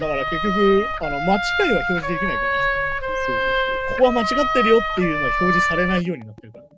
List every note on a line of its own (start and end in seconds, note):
0.00 1.00 D#5
1.02 2.02 F5
2.02 3.01 C#5
3.01 4.01 C5
4.02 5.00 D#5
5.00 6.00 D5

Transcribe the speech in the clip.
だから結局、あの間違いは表示できないから、そうそうそう。ここは間違ってるよっていうのは表示されないようになってるから。